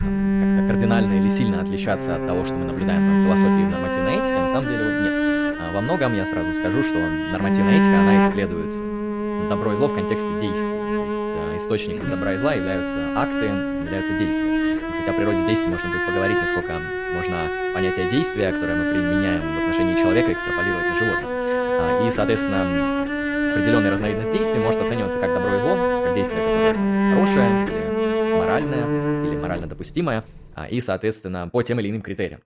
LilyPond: \new Staff \with { instrumentName = "cello" } { \time 4/4 \tempo 4 = 65 g2 c4 g4 | c'4 d'4 dis'2 | g4 gis2.~ | gis4 cis'2 dis'4 |
e'4 f'4 fis'2 | d'4 e'4 f'4 b4 | cis'4 d'4 a4 b4~ | b8 a8 g4 a4 d4 | }